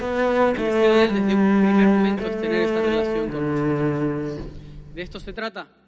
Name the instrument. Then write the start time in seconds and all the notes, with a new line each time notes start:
cello
0.00 B3
0.57 A3
1.08 G3
2.19 A3
3.28 D3